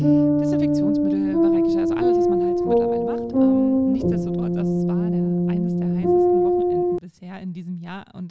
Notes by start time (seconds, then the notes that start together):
0.00 D4
1.33 E4
2.00 F4
2.66 A#3
3.32 C4
4.02 F3
6.02 F4